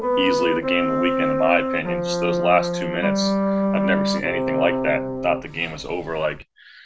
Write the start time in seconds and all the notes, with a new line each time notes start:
0.00 B3
0.61 C4
1.84 F3
3.01 G3
4.22 C3